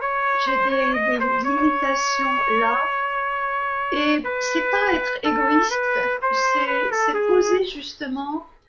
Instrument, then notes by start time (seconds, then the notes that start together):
trumpet
0.00 C#5
0.47 C5
0.69 C#5
0.93 D#5
1.19 C5
1.43 C#5
4.23 B4
5.24 A4
5.70 B4
6.22 C5
6.67 B4
6.91 A4
7.13 G#4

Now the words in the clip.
des, limitations là. Et c'est pas être égoïste, c'est poser justement